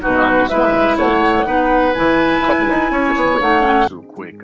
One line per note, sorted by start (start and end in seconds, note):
0.00 0.50 B2
0.00 0.48 D#4
0.00 0.49 F#4
0.00 0.48 B4
0.48 0.98 G#3
0.48 1.44 E4
0.48 0.97 B4
0.48 0.97 E5
0.97 1.45 A3
0.97 1.45 C#5
0.97 1.93 F#5
1.44 1.94 B3
1.44 1.93 D#4
1.44 2.91 B4
1.93 2.40 E3
1.93 3.40 E4
1.93 3.38 G#5
2.40 2.64 E4
2.69 2.90 D#4
2.90 3.14 C#4
2.90 3.87 C#5
3.16 3.40 B3
3.40 3.87 A3
3.40 3.60 D#4
3.40 3.87 F#5
3.60 3.85 C#4